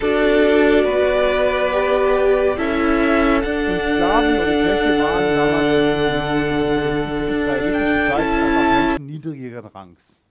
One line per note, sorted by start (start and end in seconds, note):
0.00 0.86 D4
0.00 1.72 F#4
0.00 0.84 A4
0.00 2.58 D5
0.84 2.57 B3
0.84 2.55 B4
1.72 2.57 G4
2.57 3.43 C#4
2.57 3.43 E4
2.57 8.97 A4
2.57 3.42 E5
3.42 5.15 D4
3.42 8.14 D4
3.42 7.70 F#5
5.18 7.27 D3
7.27 8.13 D4
7.73 8.16 G5
8.14 8.97 C#4
8.14 8.97 E4
8.14 8.97 A5